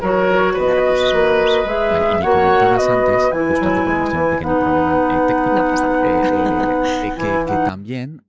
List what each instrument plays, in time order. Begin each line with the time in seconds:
0.00 bassoon F#3, clarinet F#4, oboe A#4, flute C#5
0.53 bassoon B3, oboe B4, flute D#5
1.12 bassoon A#3
1.64 bassoon G#3, clarinet G#4, flute E5
2.22 bassoon A#3, clarinet F#4, oboe C#5, flute F#5
2.76 bassoon B3, oboe B4, flute D#5
3.31 bassoon E3, clarinet E4, flute G#5
3.60 bassoon F#3
3.86 bassoon G#3
4.12 bassoon E3
4.42 bassoon B3, clarinet D#4, flute F#5
7.15 bassoon E3, clarinet E4, flute G#5
7.46 clarinet D#4, flute F#5